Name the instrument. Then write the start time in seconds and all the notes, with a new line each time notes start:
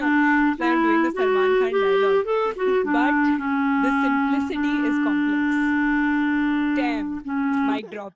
clarinet
0.00 D4
0.57 E4
1.13 F#4
1.70 G4
2.24 A4
2.56 F#4
2.84 D4
3.38 C#4
4.51 D4
7.24 C#4